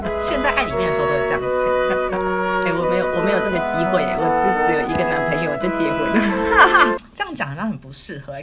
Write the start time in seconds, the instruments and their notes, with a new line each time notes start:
0.00 bassoon G#3, clarinet G#4, oboe B4, flute E5
0.69 bassoon A#3, clarinet F#4, oboe C#5
1.40 bassoon B3, oboe B4, flute D#5
2.09 bassoon F#3, oboe A#4, flute C#5
2.77 bassoon B3, oboe B4, flute D#5
3.15 bassoon A3
3.48 bassoon G#3, clarinet B3, flute E5
3.83 bassoon F#3
4.18 bassoon E3, oboe A4, flute F#5
4.53 bassoon D#3
4.87 bassoon E3, oboe G#4, flute E5
5.59 bassoon G#3, clarinet E4, oboe B4
6.26 bassoon A3, oboe A4, flute C5
6.61 clarinet F4